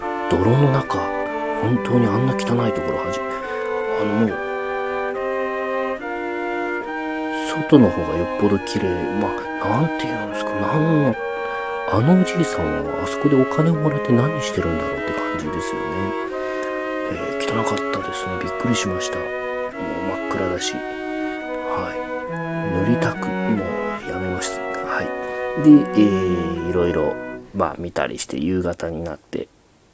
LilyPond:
<<
  \new Staff \with { instrumentName = "trumpet" } { \time 4/4 \tempo 4 = 70 d''2. e''4 | fis''4 g''4 dis''4 f''4 | g''4 gis''2 g''4 | gis''4 g''4 fis''4 e''4 |
dis''4 e''4 cis''4 dis''4 | e''4 fis''8 e''8 dis''4 e''4 | fis''2 gis''4 fis''8 e''8 | fis''8 e''8 dis''4 cis''4 b'4 | }
  \new Staff \with { instrumentName = "saxophone" } { \time 4/4 a'4 g'8 a'8 b'4 c''4~ | c''4 d''4 c''4 ais'4~ | ais'4 c''4 ais'2 | c''4 cis''4 dis''4 cis''4 |
c''4 cis''8 b'8 ais'4 c''4 | cis''2~ cis''8 b'8 ais'8 gis'8 | fis'4 b'2 ais'8 gis'8 | fis'1 | }
  \new Staff \with { instrumentName = "horn" } { \time 4/4 f'8 e'8 d'4 g'2 | a'4 g'2 f'4 | dis'2 f'4 dis'4~ | dis'4 ais'4 gis'2~ |
gis'2 fis'2 | gis'4 fis'2 e'4 | dis'2 e'8 dis'8 cis'8 b8 | cis'4. b4 ais8 dis'4 | }
  \new Staff \with { instrumentName = "cello" } { \time 4/4 d'8 c'8 b8 a8 g4 c'4 | b8 a8 b4 c'4 d'4 | dis'4 c'4 d'4 dis'4 | gis4 ais4 c'4 cis'4 |
gis4 cis'8 dis'8 e'4 dis'4 | cis'4 ais4 b4 cis'4 | dis'4 b4 e4 fis8 gis8 | ais4 b4 fis4 b,4 | }
>>